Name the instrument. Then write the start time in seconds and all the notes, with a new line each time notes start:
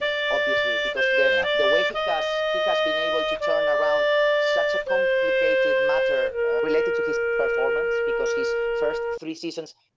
clarinet
0.00 D5
0.95 C5
1.43 D5
1.93 D#5
3.40 D5
4.86 C5
6.31 A#4